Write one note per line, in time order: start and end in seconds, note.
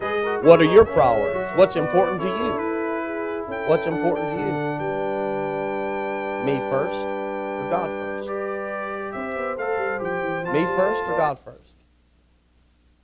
0.00 0.43 G#3
0.00 0.22 G#4
0.00 0.21 B4
0.00 0.41 D#5
0.22 0.44 F#4
0.22 0.43 A#4
0.42 0.64 C#4
0.42 0.65 E4
0.42 0.86 G#4
0.42 0.85 C#5
0.64 0.86 B3
0.64 0.87 D#4
0.85 1.08 A#3
0.85 1.30 C#4
0.85 1.51 C#5
0.85 1.72 E5
1.10 1.31 G#3
1.31 1.74 F#3
1.31 2.17 F#4
1.51 1.73 A#4
1.74 2.17 B3
1.74 2.16 B4
1.74 2.18 D5
2.16 2.39 C#4
2.16 3.91 E4
2.16 3.03 A4
2.16 2.58 C#5
2.41 2.59 D4
2.58 3.45 E4
2.58 3.44 B4
3.04 3.47 G#4
3.47 3.90 C#4
3.47 4.77 A4
3.47 3.90 G5
3.90 4.33 D4
3.90 8.26 D4
3.90 4.12 F#5
4.15 4.36 G5
4.34 4.78 D3
4.34 4.79 F#5
4.78 9.13 G3
4.78 9.14 B4
4.78 8.27 G5
8.26 9.57 G4
8.26 9.12 D5
9.12 9.35 C4
9.12 11.07 C5
9.12 9.55 E5
9.35 9.56 B3
9.56 9.77 A3
9.56 9.98 A4
9.56 10.01 F5
9.77 9.98 G3
9.98 10.21 F3
9.98 10.41 G4
9.98 10.45 G5
10.21 10.42 E3
10.42 10.63 F3
10.42 11.29 F4
10.42 11.29 A5
10.65 10.83 G3
10.83 11.05 A3
11.06 11.27 A#3
11.06 11.29 D5